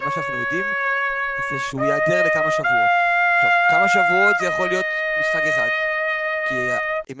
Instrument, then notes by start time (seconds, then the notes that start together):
trumpet
0.00 C#5
1.77 D#5
2.63 F5
4.39 D#5